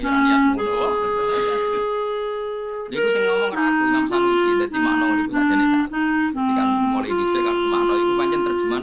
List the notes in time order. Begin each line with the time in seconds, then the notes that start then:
0.02 C#4
0.55 G#4
2.94 A#4
3.52 D#4
4.09 F4
4.70 D#4
5.29 D4
5.89 D#4
6.32 C4
7.06 F4